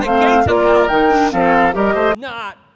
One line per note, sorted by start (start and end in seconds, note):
0.00 0.46 A3
0.00 0.42 C5
0.00 0.47 F5
0.07 0.46 C4
0.46 0.89 A#3
0.46 0.88 F4
0.46 1.30 A#4
0.46 0.88 D5
0.88 1.32 D#3
0.88 1.10 D#4
0.88 1.30 G5
1.10 1.30 D4
1.30 1.74 F3
1.30 1.72 C4
1.30 1.74 A4
1.30 1.74 F5
1.72 1.94 G3
1.72 2.14 G4
1.72 1.94 A#4
1.72 2.15 D#5
1.94 2.15 A3
1.94 2.15 C5